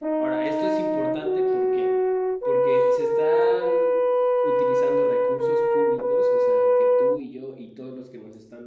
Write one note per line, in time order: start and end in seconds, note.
0.01 1.21 D#4
1.22 2.41 F#4
2.41 3.00 B4
3.00 3.59 A#4
3.59 5.39 B4
5.39 5.99 A#4
5.99 7.19 B4